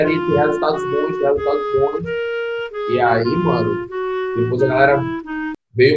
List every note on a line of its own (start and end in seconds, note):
0.02 0.69 F4
0.69 1.34 F#4
1.34 2.01 G#4
2.03 2.71 A#4
2.71 3.02 G#4
3.02 3.19 F#4
3.22 3.88 F4
3.88 4.55 F#4
4.55 4.88 D#4
4.88 5.22 E4
5.23 5.55 D#4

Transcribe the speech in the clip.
ali ter resultados bons, ter resultados bons. E aí, mano, depois a galera veio